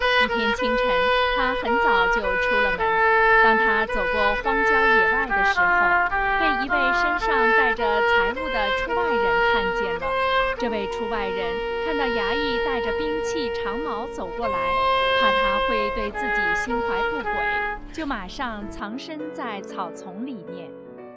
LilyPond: \new Staff \with { instrumentName = "oboe" } { \time 4/4 \tempo 4 = 108 b'8 ais'8 b'2 ais'4 | b'4 a'2 b'4 | a'4. g'8 f'4 g'4 | f'4 a'4 ais'4 c''4 |
ais'2 c''4 ais'4~ | ais'1~ | ais'2 c''2~ | c''4 gis'4 ais'4 gis'4 | }